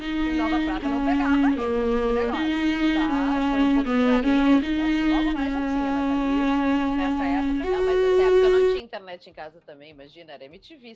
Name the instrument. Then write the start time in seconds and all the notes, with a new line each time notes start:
viola
0.00 D#4
0.82 C#4
1.57 A#3
2.33 D#4
3.09 C#4
3.85 B3
4.23 C#4
4.62 D#4
5.35 C#4
7.63 F#4